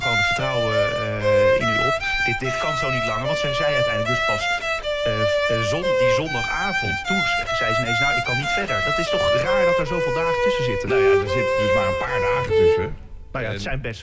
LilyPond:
\new Staff \with { instrumentName = "violin" } { \time 4/4 \tempo 4 = 149 f''4 d''2 c''4 | e''4 g''4 e''2 | d''2 e''4 f''8 e''8 | d''2~ d''8 c''4 g''8~ |
g''4. f''4 e''4 f''8~ | f''8 g''8 f''8 e''4 d''4 c''8~ | c''8 b'2~ b'8 g'4 | c''2 b'4 a'4 | }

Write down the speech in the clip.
gewoon het vertrouwen uh, in u op. Dit, dit kan zo niet langer. Want ze zei uiteindelijk dus pas uh, zon, die zondagavond. Ja. Toen zei ze ineens, nou, ik kan niet verder. Dat is toch raar dat er zoveel dagen tussen zitten? Nou ja, er zitten dus maar een paar dagen tussen. Nou ja, het zijn best